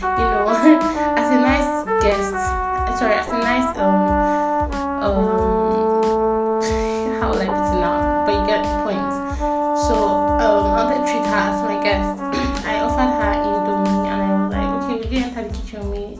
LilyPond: \new Staff \with { instrumentName = "trombone" } { \time 4/4 \tempo 4 = 128 fis'4 e'4 d'2 | a'8 g'8 fis'2 e'4 | d'2 cis'4 a4~ | a1 |
d'2. cis'4 | d'1~ | d'2 cis'4 d'4~ | d'2. cis'4 | }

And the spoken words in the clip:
you know, as a nice guest. Sorry, as a nice um um how will I put it now? But you get the point. So um, I wanted to treat her as my guest. I offered her indomie and I was like, okay, would you enter the kitchen with me?